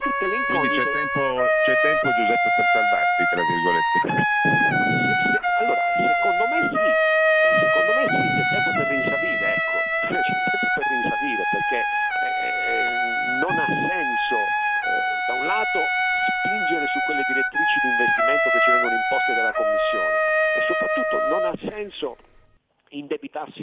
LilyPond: \new Staff \with { instrumentName = "trumpet" } { \time 4/4 \tempo 4 = 89 cis''2 dis''4 f''4~ | f''4 ais''4 gis''4 fis''4 | f''2 dis''2 | fis''4 e''2 fis''4 |
gis''2 fis''2 | gis''2 fis''2~ | fis''2 gis''4 e''4 | fis''4 dis''2. | }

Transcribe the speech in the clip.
tutte le Quindi incognite. c'è tempo, c'è tempo Giuseppe per salvarsi, tra virgolette. Se- se- allora, secondo me sì, Eh, secondo me sì, c'è tempo per rinsavire, ecco, c'è tempo per rinsavire perché eh, non ha senso eh, da un lato spingere su quelle direttrici di investimento che ci vengono imposte dalla Commissione. E soprattutto non ha senso indebitarsi